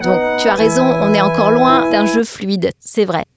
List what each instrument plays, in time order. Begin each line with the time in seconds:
0.00 tuba B3, trombone D#4, horn B4, trumpet F#5
0.56 tuba E3, trombone E4, trumpet G#5
1.68 tuba E4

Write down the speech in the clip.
Donc tu as raison, on est encore loin d'un jeu fluide, c'est vrai.